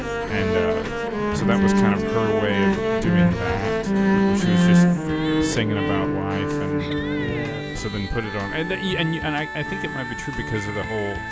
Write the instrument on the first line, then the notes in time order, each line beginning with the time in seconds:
cello
0.00 A#3
0.29 A3
0.87 A#3
1.11 G#3
1.41 G3
1.95 A3
2.49 G3
2.75 A3
3.05 F3
3.32 A#3
3.60 A3
3.85 G3
4.41 F3
4.95 D#3
5.54 D3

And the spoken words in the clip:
and uh, so that was kind of her way of doing that, where she was just singing about life and Yeah. so then put it on. And th- and, and I, I think it might be true because of the whole